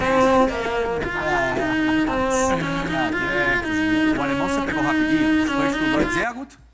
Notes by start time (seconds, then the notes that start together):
0.00 C4
0.49 A#3
1.03 F4
1.59 D#4
2.07 C4
2.61 C#4
2.87 D#4
3.12 F4
3.63 D#4
4.16 C#4
4.70 D#4
5.47 C#4
5.72 D#4
6.03 F4